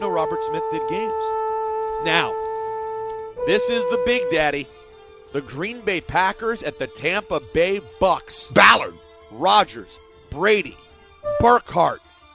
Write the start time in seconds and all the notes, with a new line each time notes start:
0.00 A4
3.36 B4
4.45 A4
11.23 D5